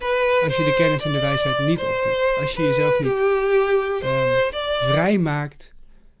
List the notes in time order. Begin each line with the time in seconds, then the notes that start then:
0.00 B4
0.48 C5
0.99 D5
1.77 C5
2.56 B4
3.03 G4
4.01 C5
4.52 D5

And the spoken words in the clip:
als je de kennis en de wijsheid niet opdoet. Als je jezelf niet um, vrijmaakt